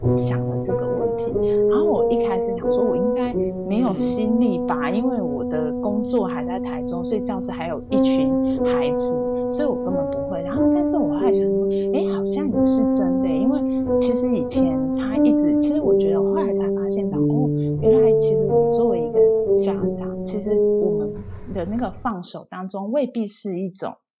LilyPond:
\new Staff \with { instrumentName = "tuba" } { \time 4/4 \tempo 4 = 91 b,4 b8 ais8 gis4 ais4 | b4 fis4 b2~ | b1 | c'4 b2 cis'4 |
d'4 g2 c'4~ | c'4 b4 c'4 d'4 | g2 d4 a4 | ais4 a8 g8 fis4 gis4 | }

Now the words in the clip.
想了这个问题。然后我一开始想说，我应该没有心力吧，因为我的工作还在台中，所以教室还有一群孩子，所以我根本不会。然后，但是我后来想说，哎，好像也是真的，因为其实以前他一直，其实我觉得，我后来才发现到，哦，原来其实我们作为一个。家长其实我们的那个放手当中，未必是一种